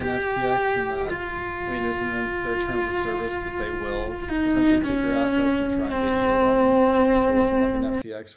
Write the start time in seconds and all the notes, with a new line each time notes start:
0.00 G4
1.09 F4
4.28 D#4
4.83 C#4
5.90 C4